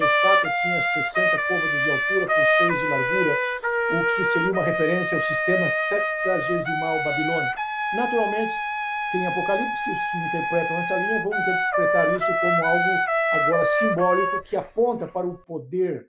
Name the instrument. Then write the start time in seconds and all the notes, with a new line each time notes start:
trumpet
0.00 D5
0.44 F5
1.14 D#5
1.37 D5
2.28 D#5
2.69 B4
3.63 A#4
4.53 D#5
6.65 F#5
7.56 G#5
11.30 F#5
11.72 D5
12.19 E5
12.62 F#5
13.07 E5
13.52 D5
13.98 C#5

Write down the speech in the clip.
a estátua tinha 60 côvados de altura por 6 de largura, o que seria uma referência ao sistema sexagesimal babilônico. Naturalmente, que em Apocalipse, os que interpretam essa linha vão interpretar isso como algo agora simbólico que aponta para o poder,